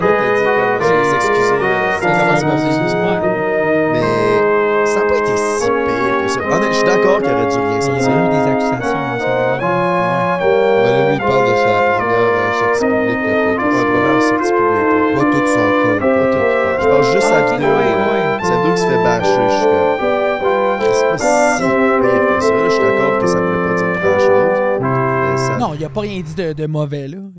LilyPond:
<<
  \new Staff \with { instrumentName = "trumpet" } { \time 4/4 \tempo 4 = 75 dis''4 d''4 dis''8 f''8 fis''4 | dis''4 c''2 cis''4 | dis''4 f''2 fis''4 | gis''4 g''4 f''4 d''4 |
dis''4 d''4 c''4 d''4 | e''4 f''4 g''4 a''4 | g''2~ g''8 f''8 e''8 d''8 | e''4 d''2 c''4 | }
  \new Staff \with { instrumentName = "horn" } { \time 4/4 b'4 ais'2~ ais'8 gis'8 | ais'4 gis'2~ gis'8 g'8 | gis'2. ais'8 c''8 | cis''2 c''4 ais'4~ |
ais'8 a'8 ais'4 a'4 b'4 | c''2 ais'4 a'4 | b'8 c''8 d''8 b'8 c''8 d''8 g'4 | a'2 g'2 | }
  \new Staff \with { instrumentName = "trombone" } { \time 4/4 gis'8 fis'8 f'4 fis'8 d'8 dis'4~ | dis'2. cis'4 | c'4 cis'4 dis'4 cis'8 dis'8 | f'4 ais4 f'2 |
dis'4 f'2. | g'4 c'8 d'8 e'4 f'8 e'8 | d'4 g'8 f'8 e'8 d'8 c'4~ | c'2 b4 e'4 | }
  \new Staff \with { instrumentName = "tuba" } { \time 4/4 gis4 ais8 gis8 fis8 f8 dis8 f8 | fis8 dis8 gis2 ais4 | gis4 cis'4 c'4 ais4 | f4 g4 gis4 ais4 |
c'4 d'8 dis'8 f'8 dis'8 d'4 | c'8 ais8 a4 g4 f4 | g8 a8 b8 g8 a8 b8 c'8 b8 | a8 g8 f4 g4 c4 | }
>>